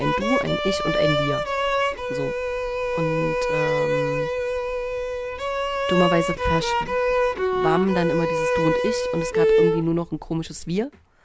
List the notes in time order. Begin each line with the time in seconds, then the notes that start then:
0.00 B4
0.20 C#5
0.46 D5
1.45 C#5
1.97 B4
5.38 C#5
6.37 B4
6.61 A#4
6.87 B4
7.37 F#4
7.87 B4
9.32 A4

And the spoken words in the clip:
ein Du, ein Ich und ein Wir. So. Und ähm, dummerweise verschwammen dann immer dieses Du und Ich und es gab irgendwie nur noch ein komisches Wir,